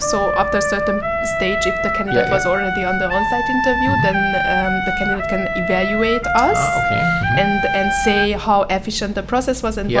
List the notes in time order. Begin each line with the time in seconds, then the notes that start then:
0.00 D5
1.02 E5
2.06 F#5
3.09 A5
4.12 G5
4.64 F#5
5.19 E5
6.22 F5
7.22 G5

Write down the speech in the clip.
So after a certain stage, if the candidate yeah. was already on the on-site interview, Mhm. then um, the candidate can evaluate us Ah, okay. Mhm. and and say how efficient the process was and Yeah.